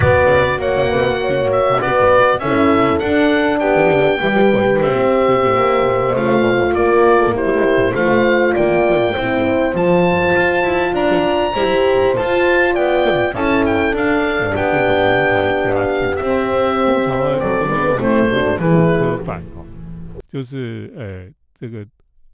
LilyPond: <<
  \new Staff \with { instrumentName = "oboe" } { \time 4/4 \tempo 4 = 100 d''4 fis''4. e''8 d''4 | e''4 fis''4 g''2 | e''2~ e''16 f''4 d''8.~ | d''16 c''4 f''4 g''4.~ g''16~ |
g''16 a''2 ais''4.~ ais''16~ | ais''16 a''4 g''4 a''8 g''8 f''8.~ | f''16 g''2 f''8. e''4~ | e''4 d''4 c''4 b'4 | }
  \new Staff \with { instrumentName = "horn" } { \time 4/4 b'4 cis''8 b'8 cis''4 b'4 | a'2 g'4 b'4~ | b'16 c''2. ais'8. | a'16 g'4 c''4 d''4 c''8.~ |
c''2~ c''16 d''4 c''8.~ | c''4~ c''16 d''4 a'4.~ a'16~ | a'16 g'2.~ g'8.~ | g'4 a'8 b'8 e'8 fis'8 gis'4 | }
  \new Staff \with { instrumentName = "horn" } { \time 4/4 fis'1 | e'4 d'2 g'4~ | g'2~ g'16 f'4.~ f'16~ | f'16 e'4 f'2 e'8.~ |
e'16 f'2. g'8.~ | g'16 f'2 e'4 d'8.~ | d'2. c'4~ | c'4. b8 c'8 d'8 e'4 | }
  \new Staff \with { instrumentName = "double bass" } { \time 4/4 b4 ais2 b4 | cis'4 d'4 b4 g4 | c'4~ c'16 ais4 a4 ais8.~ | ais4~ ais16 a4 ais4 c'8.~ |
c'16 f4 f'8 e'8 d'4 e'8.~ | e'16 f'4 b4 cis'4 d'8.~ | d'16 b2~ b8. c'4~ | c'4 fis8 gis8 a4 e4 | }
>>